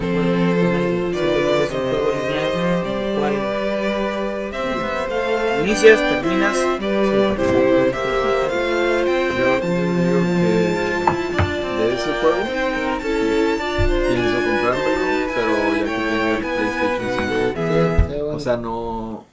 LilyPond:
<<
  \new Staff \with { instrumentName = "violin" } { \time 4/4 \tempo 4 = 106 c''2 d''4 dis''4~ | dis''4 d''2. | e''4 f''4 g''4 e''4 | d''4 c''4 e''4 f''4 |
g''4 a''2.~ | a''4 g''2 a''4~ | a''8. ais''16 gis''4 a''4 gis''4 | g''4 gis''4 fis''4 e''4 | }
  \new Staff \with { instrumentName = "violin" } { \time 4/4 a'2 b'4 c''4~ | c''2 b'2 | c''2 d''4 c''4 | b'4 g'4 c''2~ |
c''1 | d''2 c''8 ais'8 a'4 | d''8 c''8 d''8 b'8 c''8 b'4. | cis''4 b'4. a'8 gis'4 | }
  \new Staff \with { instrumentName = "viola" } { \time 4/4 c'4 f'2 g'4~ | g'1~ | g'4 a'4 d'4 e'8 f'8 | g'4 e'4 g'4 f'4~ |
f'8 e'8 f'2.~ | f'2 dis'4 e'4 | f'2 fis'4 e'4~ | e'2 dis'4 b4 | }
  \new Staff \with { instrumentName = "cello" } { \time 4/4 f2 dis8 d8 c8 d8 | dis8 f8 g2. | c'8 b8 a4 b4 c'4 | g4 c4 ais4 a4 |
c'4 f2 f'8 e'8 | d'8 c'8 ais4 c'4 cis'4 | d'2 dis'4 e'4 | a4 b4 b,4 e4 | }
>>